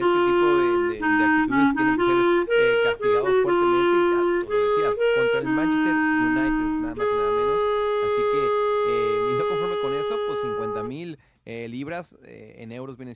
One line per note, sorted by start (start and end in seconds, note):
0.00 0.95 F4
0.99 1.48 D#4
1.48 1.73 C#4
1.73 1.96 D#4
1.96 2.46 F4
2.46 2.96 A#4
2.99 3.22 G#4
3.22 3.45 F#4
3.45 4.44 F4
4.47 4.96 G#4
4.96 5.43 A#4
5.43 6.91 D#4
6.96 10.91 G#4